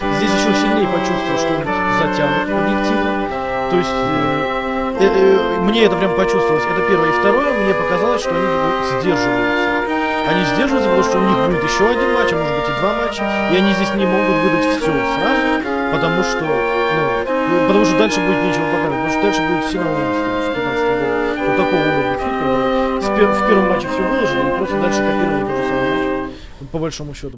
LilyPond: <<
  \new Staff \with { instrumentName = "oboe" } { \time 4/4 \tempo 4 = 73 b'4 c''4 d''8 c''8 b'4 | e''2 c''4 d''4~ | d''2 dis''4 f''4 | g''4 f''8 dis''8 d''8 dis''8 f''4 |
g''4 gis''4 g''4 f''4 | g''4 gis''2 g''4 | f''2 g''4 dis''4 | d''4 c''4 b'4 c''4 | }
  \new Staff \with { instrumentName = "saxophone" } { \time 4/4 g'2 a'4 g'4~ | g'2 f'2 | ais'4 d''4 c''4 ais'4~ | ais'4 c''4 ais'8 c''8 d''4 |
dis''8 cis''8 c''4 ais'4 gis'4 | cis''4 c''4 ais'2 | c''4 ais'8 gis'8 g'2~ | g'8 f'8 dis'8 f'8 g'2 | }
  \new Staff \with { instrumentName = "cello" } { \time 4/4 d'4 e'4 d'2 | c'2. ais4 | f'4 gis'4 g'4 f'4 | dis'8 d'8 c'4 f'4 ais'4~ |
ais'4 dis'4 cis'8 dis'8 f'4~ | f'4 dis'4 f'4 dis'4~ | dis'4 d'2 c'4 | b4 c'4 d'4 dis'4 | }
  \new Staff \with { instrumentName = "bassoon" } { \time 4/4 g4 fis8 e8 fis4 g4 | c4 c'4 a4 ais4~ | ais4 b4 c'4 d'4 | dis'4 a4 ais4. gis8 |
g4 gis4 ais8 c'8 cis'8 c'8 | ais4 c'4 d'4 dis'4 | gis4 ais4 b4 c'4 | g4 gis4 g4 c4 | }
>>